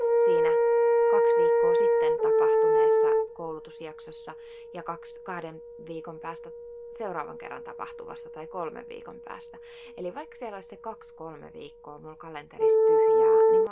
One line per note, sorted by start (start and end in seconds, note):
0.00 2.18 A#4
2.19 3.26 A4
3.26 12.54 A#4
12.59 13.67 A4